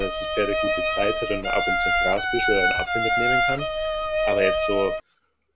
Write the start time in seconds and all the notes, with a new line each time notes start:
0.00 D#5
1.44 F5
2.16 F#5
2.86 F5
3.58 D#5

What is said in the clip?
dass das Pferd eine gute Zeit hat und ab und zu ein Grasbüschel oder einen Apfel mitnehmen kann. Aber jetzt so